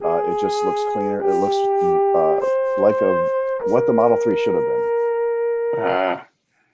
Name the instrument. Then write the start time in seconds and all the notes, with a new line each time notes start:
horn
0.00 G#4
1.20 G4
2.40 C5
3.61 A#4